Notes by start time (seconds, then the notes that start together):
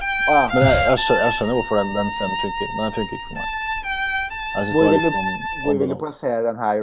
0.00 G5
0.49 F5
0.96 A5
1.43 A#5
3.35 A5
3.83 G5
4.30 A5